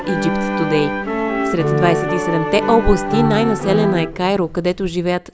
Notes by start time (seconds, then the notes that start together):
0.00 G3 D4 B4
0.06 G5
1.03 A3 C#4 A4 E5
1.29 G4
1.56 D3 A3 F#4 D5
2.04 F#3 D4 A4
2.57 G3 B4
2.82 G4
3.09 D3 A4
3.32 C4 F#4
3.59 E3 B3 E4 G4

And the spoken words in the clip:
Egypt Today. Сред 27-те области най-населена е Кайро, където живеят